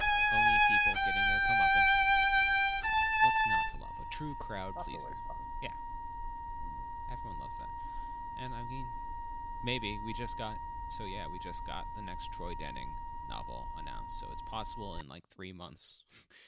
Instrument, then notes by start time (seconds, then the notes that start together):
violin
0.00 G#5
0.95 G5
2.83 A5
3.76 A#5